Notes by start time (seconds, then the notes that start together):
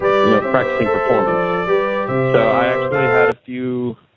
0.00 G3 G4 B4 D5
0.41 C4 C5 E5
0.60 B3
0.84 A3 A4
1.04 G3
1.25 F3 D5
1.65 G3 G4 B4
2.07 C3 C5 E5
2.49 C4
2.69 B3
2.91 A3 A4 F5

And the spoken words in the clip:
you know practicing performance. So I actually had a few